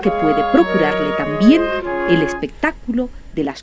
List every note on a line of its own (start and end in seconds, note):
0.00 0.58 G#3
0.00 0.63 G#4
0.00 1.52 C#5
0.00 0.63 F5
0.58 1.18 F#3
0.58 1.81 D#5
0.64 1.22 A#4
1.21 1.81 G#3
1.21 1.66 G#4
1.52 1.82 C5
1.66 1.80 F#4
1.80 2.44 C#3
1.80 2.40 F4
1.80 2.45 G#4
1.80 2.42 C#5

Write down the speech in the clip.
que puede procurarle también el espectáculo de las